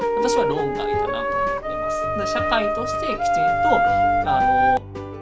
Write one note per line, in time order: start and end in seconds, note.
0.00 0.53 A#4
0.55 1.06 G#4
1.06 1.59 C#5
1.61 3.17 D#5
3.17 4.24 F5
4.25 4.77 G5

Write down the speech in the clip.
私は論外だなと思ってます。で社会としてきちんとあの